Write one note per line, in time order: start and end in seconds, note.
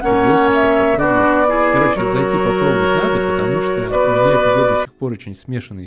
0.00 0.99 A#3
0.00 0.97 C#4
0.00 0.98 C#5
0.00 0.48 F#5
0.54 0.98 E5
0.97 1.95 B3
0.97 1.46 D4
0.97 1.47 F#4
0.97 1.95 D5
1.47 1.95 E4
1.47 1.96 G#4
1.95 3.88 F#3
1.95 4.85 F#4
1.95 3.90 A#4
1.95 3.88 C#5
3.89 4.85 B3
3.89 4.85 B4
3.89 4.85 D5